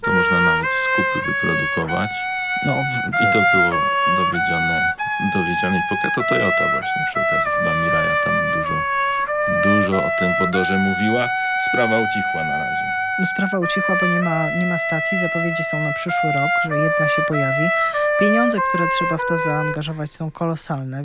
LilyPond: \new Staff \with { instrumentName = "trumpet" } { \time 4/4 \tempo 4 = 97 ais'4 c''4 cis''4 fis''4~ | fis''4 f''4 cis''4 fis''4 | gis''2 e''4 fis''8 e''8 | d''2 cis''4 d''4 |
e''4 fis''2.~ | fis''2 d''4 e''4~ | e''2 f''4 d''4 | e''4 d''4 c''4 b'4 | }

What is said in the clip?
to można nawet z kupy wyprodukować. No, I to było dowiedzione, dowiedzione i poka to Toyota właśnie przy okazji chyba Miraja tam dużo, dużo o tym wodorze mówiła. Sprawa ucichła na razie. No, sprawa ucichła, bo nie ma, nie ma stacji. Zapowiedzi są na przyszły rok, że jedna się pojawi. Pieniądze, które trzeba w to zaangażować są kolosalne,